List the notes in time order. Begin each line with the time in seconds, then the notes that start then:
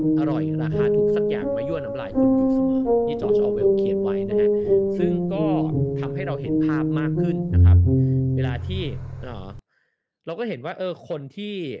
0.00 D#3
0.72 G#3
1.42 C#4
2.14 C4
2.85 A#3
3.22 G#3
3.59 G3
4.29 G#3
4.67 G3
4.98 F3
5.34 D#3
5.72 C#3
6.44 D#3
7.15 F3
7.50 F2
7.84 C3